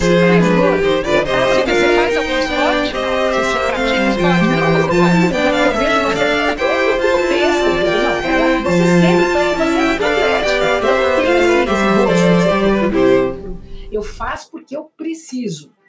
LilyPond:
<<
  \new Staff \with { instrumentName = "violin" } { \time 4/4 \tempo 4 = 144 c''4 b'4 c''8 d''8 dis''4 | f''4 g''2 dis''4 | e''4 f''4 g''4.~ g''16 a''16~ | a''8. g''8 f''8 e''4 f''4 g''16~ |
g''8. a''2 g''4~ g''16~ | g''8. a''2~ a''8. g''8 | f''4 g''8 f''8 e''4 f''4 | e''4 d''2 c''4 | }
  \new Staff \with { instrumentName = "violin" } { \time 4/4 gis'4. g'4 b'8 c''4 | ais'4. c''8 d''4 c''4~ | c''1~ | c''8. d''4 e''4 d''4 c''16~ |
c''4.~ c''16 d''2 c''16~ | c''2~ c''8 d''8 e''4 | d''2 c''4. b'8 | c''2~ c''8 b'8 g'4 | }
  \new Staff \with { instrumentName = "viola" } { \time 4/4 f'8 dis'8 d'4 dis'8 f'8 g'4 | f'4 dis'4 d'4 g'4~ | g'4 c'4 f'8 g'4~ g'16 f'16~ | f'16 e'8 d'4 a'2 g'16~ |
g'8. f'2. e'16~ | e'8. f'2~ f'16 e'4 | a'4 g'2 f'4 | g'4 a'4 g'8. f'16 e'4 | }
  \new Staff \with { instrumentName = "cello" } { \time 4/4 f2 dis8 d8 c8 c'8 | d'4 dis'4 b4 c'4~ | c'8 ais8 a8 g8 f8. e4 f16~ | f8. b4 cis'4 d'4 e'16~ |
e'8. f'8 e'8 d'8 c'8 ais4 c'16~ | c'8. f4~ f16 f'4 cis'4 | d'8 c'8 b4 c'8 b8 a4 | g4 f4 g4 c4 | }
>>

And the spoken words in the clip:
sinto mais dor. Eu tava Silvia, você faz algum esporte? Não? Você, você pratica esporte? Não, o que, que você faz? Assim, né? Porque eu vejo você eu fico besta de ver. Não, ela, você sempre foi que você é muito atlética. Eu não tenho esse, esse gosto que você tem. Eu, não, eu faço porque eu preciso.